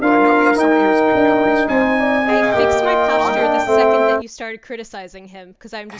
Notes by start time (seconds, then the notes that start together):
0.00 D4 F4 A#4 F5
0.55 D#4 G5
1.14 D4
1.68 C4 C5 G#5
1.99 D5
2.25 G#4 D#5
2.51 A#3 G4 G5
2.84 F4
3.09 D#4
3.40 D4
3.66 A3 C4 E5